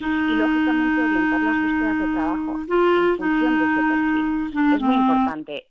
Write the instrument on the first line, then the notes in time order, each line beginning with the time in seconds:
clarinet
0.00 D#4
2.67 F4
3.17 D#4
4.52 D4
4.78 C4